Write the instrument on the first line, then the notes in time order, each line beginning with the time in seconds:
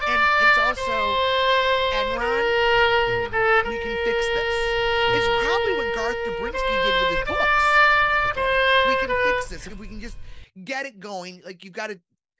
oboe
0.00 D5
0.76 C5
2.19 A#4
3.32 A4
3.63 A#4
6.53 C5
7.26 D5
8.35 C5
9.08 B4